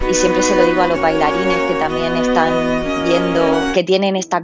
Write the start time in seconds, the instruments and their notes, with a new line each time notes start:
0.00 cello B3, viola D#4, violin F#4 B4
0.92 cello A#3, viola C#4, violin C#5
1.88 cello B3, viola B3, violin D#5
2.81 cello A#3, viola C#4
3.52 violin F#5